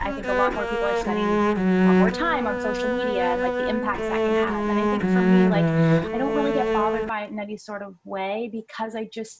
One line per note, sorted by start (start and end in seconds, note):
0.01 0.23 C#4
0.23 0.50 B3
0.54 1.05 A#3
1.05 1.56 G#3
1.56 2.09 F#3
2.09 3.93 B3
3.97 4.47 A3
4.47 5.00 G#3
5.01 5.52 F#3
5.52 6.02 E3
6.02 7.08 A3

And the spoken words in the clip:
I think a lot more people are spending a lot more time on social media and like the impacts that can have. And I think for me, like, I don't really get bothered by it in any sort of way because I just